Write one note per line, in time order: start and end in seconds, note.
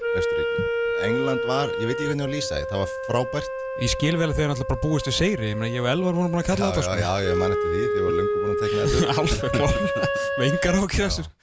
0.00 2.16 A#4
2.16 7.22 C5
7.22 9.37 G#4
9.37 10.82 C#5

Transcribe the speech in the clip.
Austuríki. England var, ég veit ekki hvernig að lýsa því, það var frábært. Ég skil vel að þau er náttúrulega bara búist við segri Ég, meina, ég og Elvar vorum búin að Já, kalla þetta já, sko já, ég man eftir því, ég var lungu búin að tekna þetta. Alveg Með yngar ákveð þessu